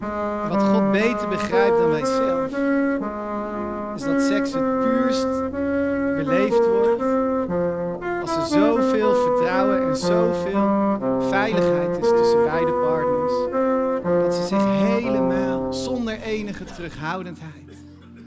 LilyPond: \new Staff \with { instrumentName = "bassoon" } { \time 4/4 \tempo 4 = 120 gis4 g4 gis4 ais4 | c'4 cis'4 gis2 | cis'4 c'2 cis'4~ | cis'8 c'8 ais4 c'4 f4 |
f'8 e'8 d'8 c'8 b4 c'4 | f4 g4 c4 f4 | ais4 b2 c'4 | f4 g4 c2 | }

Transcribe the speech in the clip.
En wat God beter begrijpt dan wij zelf, is dat seks het puurst beleefd wordt als er zoveel vertrouwen en zoveel veiligheid is tussen beide partners, dat ze zich helemaal zonder enige terughoudendheid